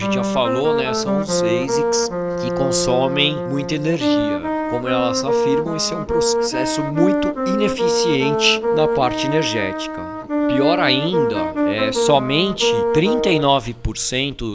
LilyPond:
\new Staff \with { instrumentName = "bassoon" } { \time 4/4 \tempo 4 = 143 g4 c'8 ais8 a8 g8 f4 | ais4 f2.~ | f4. d'4 dis'4 c'8~ | c'8 ais4 gis4 ais4 dis'8~ |
dis'8 d'4 c'4 ais4 a8~ | a8 ais4 dis'2~ dis'8~ | dis'8 d'2 ais8 dis'8 d'8 | c'8 ais8 gis4 ais4 dis4 | }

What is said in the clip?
gente já falou, né, são os ASICs que consomem muita energia. Como elas afirmam, esse é um processo muito ineficiente na parte energética. Pior ainda, é somente 39%